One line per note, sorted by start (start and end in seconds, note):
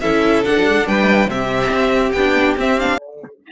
0.00 0.43 C#4
0.00 0.44 E4
0.00 0.87 A4
0.00 0.43 E5
0.44 1.27 D4
0.44 0.86 D4
0.44 0.87 F#5
0.86 1.26 G3
0.86 1.30 B4
0.86 1.29 G5
1.26 1.69 C3
1.26 2.12 C4
1.26 2.98 G4
1.26 2.12 E5
1.70 2.12 C4
2.12 2.55 B3
2.12 2.57 D4
2.12 2.54 G5
2.57 2.78 C4
2.57 2.98 C4
2.57 2.79 E5
2.79 2.98 D4
2.79 2.98 F5